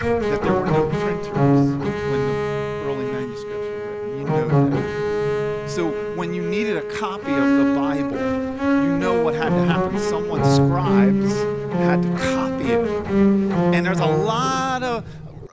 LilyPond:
\new Staff \with { instrumentName = "double bass" } { \time 4/4 \tempo 4 = 133 ais8 gis8 fis8 dis8 gis4 cis4 | gis1~ | gis4. dis8 cis8 gis4.~ | gis1 |
cis'2 c'4 cis'4 | ais4 f8 fis8 gis4 cis4 | g4 gis4 f4 c'4 | ais8 gis8 g4 f4 dis4 | }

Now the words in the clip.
that there were no printers when the early manuscripts were written. You know that. So, when you needed a copy of the Bible, you know what had to happen. Someone, scribes, had to copy it. And there's a lot of,